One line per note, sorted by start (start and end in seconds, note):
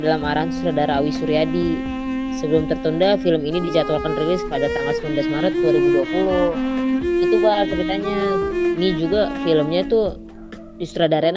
0.00 3.50 C4
3.52 4.52 G#4
4.52 5.02 A#4
5.03 5.53 D#4
5.53 6.03 F4
6.03 6.28 D#4
6.28 6.51 D4
6.51 7.01 C4
7.02 7.50 F4
7.50 8.00 D#4
8.02 8.52 G4
8.52 8.77 F4
8.78 9.02 D#4
9.02 10.02 C#4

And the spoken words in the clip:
dalam arahan sutradara Awi Suryadi. Sebelum tertunda, film ini dijadwalkan rilis pada tanggal 19 Maret 2020. Itu bal ceritanya. Ini juga filmnya tuh disutradarain